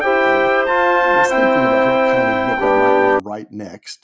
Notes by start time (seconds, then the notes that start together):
0.00 E4 G4 C5 G5
0.65 F4 A5
1.29 C4 E4 G5
2.58 B3 D4 G4